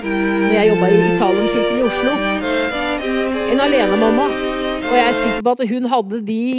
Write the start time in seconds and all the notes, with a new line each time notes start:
0.00 G3 E4 A#4 G5
0.60 F3 F4 A4 A5
1.21 A#3 A#4 D5
1.79 B3 G4 D5 G5
2.11 G3 D#4
2.40 A3 C5 F5
2.69 B3 D4 D5
2.97 C4 G4 D#5
3.04 C4
3.33 G#4 D5
3.59 B3 D#4 G4
3.92 D4
4.21 C4 D#4 D#5
4.80 A3 C5 F5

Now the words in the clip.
når jeg jobba i, i Salemkirken i Oslo. En alenemamma. Og jeg er sikker på at hun hadde de,